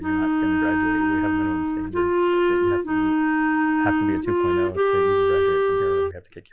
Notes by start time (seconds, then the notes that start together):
0.00 D#4
1.92 F4
2.84 D#4
4.23 F4
4.74 G4